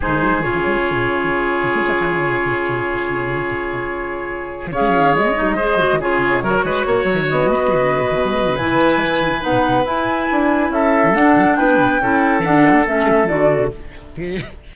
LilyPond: <<
  \new Staff \with { instrumentName = "flute" } { \time 4/4 \tempo 4 = 140 c''4 cis''2.~ | cis''1~ | cis''2. f''4 | dis''2 cis''2~ |
cis''4 dis''2. | gis''2 fis''4 gis''4~ | gis''4 e''4 fis''4 g''4~ | g''4 fis''4 e''4 d''4 | }
  \new Staff \with { instrumentName = "oboe" } { \time 4/4 gis'1~ | gis'1~ | gis'2. cis''4~ | cis''4 c''4 gis'4 ais'8 b'8 |
cis''4. b'2~ b'8~ | b'1~ | b'4 a'2 b'4 | a'1 | }
  \new Staff \with { instrumentName = "clarinet" } { \time 4/4 dis'4 f'2.~ | f'1~ | f'2. gis'4~ | gis'8 dis'8 gis'8 fis'8 f'4 fis'4~ |
fis'1 | e'2 dis'4 e'4~ | e'2 d'2 | e'4 d'4 cis'4 fis'4 | }
  \new Staff \with { instrumentName = "bassoon" } { \time 4/4 gis4 cis2.~ | cis1~ | cis2. cis'4 | gis2 cis4 fis8 gis8 |
ais8 fis8 b2 b,4 | e2 b4 e'4 | d'4 cis'4 d'4 b4 | cis'4 d'4 a4 d4 | }
>>